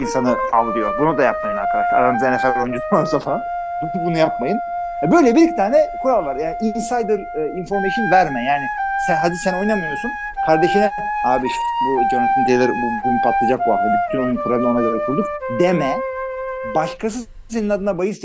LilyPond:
\new Staff \with { instrumentName = "flute" } { \time 4/4 \tempo 4 = 113 ais'8 c''8 d''4 dis''4 f''4 | g''4 dis''4 f''2~ | f''1~ | f''2~ f''8 g''4 gis''8~ |
gis''8 g''4 gis''2 g''8~ | g''8 gis''4 ais''4 g''4 gis''8~ | gis''8 g''4 f''4 dis''8 d''4~ | d''4 c''2. | }